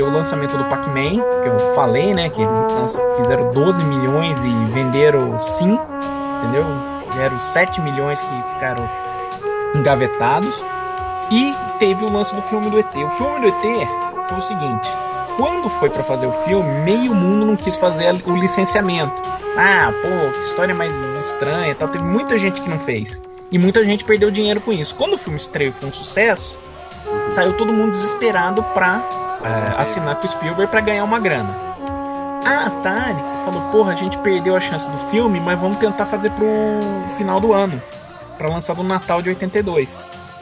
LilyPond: \new Staff \with { instrumentName = "trombone" } { \time 4/4 \tempo 4 = 51 cis'4 b4 a8 b8 cis'4 | e'8 dis'8 cis'4 fis'2 | gis'4 fis'2 f'4 | fis'4 f'8 dis'4 cis'8 dis'8 f'8 |
fis'8 gis'2 cis'4 fis'8~ | fis'2. gis'4 | fis'4 e'4. fis'8 cis'4~ | cis'1 | }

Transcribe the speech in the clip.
o lançamento do Pac-Man, que eu falei, né? Que eles fizeram 12 milhões e venderam 5, entendeu? Tiveram 7 milhões que ficaram engavetados. E teve o lance do filme do ET. O filme do ET foi o seguinte: quando foi pra fazer o filme, meio mundo não quis fazer o licenciamento. Ah, pô, que história mais estranha e tal. Teve muita gente que não fez. E muita gente perdeu dinheiro com isso. Quando o filme estreou e foi um sucesso, saiu todo mundo desesperado pra é, assinar com o Spielberg pra ganhar uma grana. A Atari falou: porra, a gente perdeu a chance do filme, mas vamos tentar fazer pro final do ano. Pra lançar no Natal de 82.